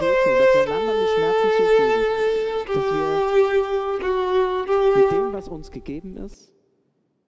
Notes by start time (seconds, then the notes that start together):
0.00 C5
0.66 A4
2.66 G4
4.02 F#4
4.66 G4